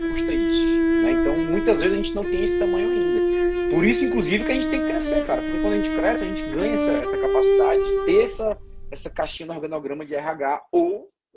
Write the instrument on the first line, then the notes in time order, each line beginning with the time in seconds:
viola
0.00 E4
2.23 F4
4.38 D#4
5.03 D4
5.26 D#4
6.59 D4
7.03 G4